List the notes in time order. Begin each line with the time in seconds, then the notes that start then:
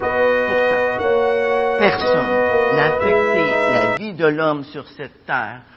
0.00 B3 F#4 B4 D#5
0.98 A#3 C#5 F#5
1.99 B3 B4 D#5
2.50 A#3
2.99 G#3 E4 E5
3.49 D#4